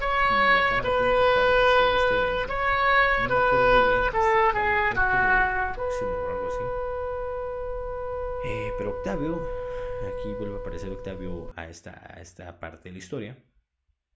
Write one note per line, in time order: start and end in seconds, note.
0.00 0.82 C#5
0.83 2.48 B4
2.48 3.29 C#5
3.29 4.11 B4
4.13 4.53 A4
4.53 4.94 G#4
4.95 5.76 F#4
5.76 11.51 B4